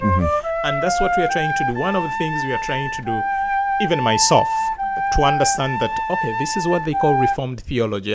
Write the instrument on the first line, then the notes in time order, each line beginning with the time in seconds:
flute
0.00 C5
0.20 D5
0.43 E5
0.85 F5
1.28 G5
1.74 A5
3.04 G5
3.89 A5
4.77 G5
5.58 A5
6.92 G5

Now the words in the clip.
Mm-hmm. And that's what we are trying to do. One of the things we are trying to do, even myself, to understand that okay, this is what they call reformed theology.